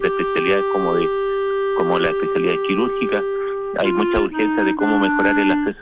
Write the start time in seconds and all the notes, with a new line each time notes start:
0.00 G4
3.81 F4
4.29 D#4
4.76 D4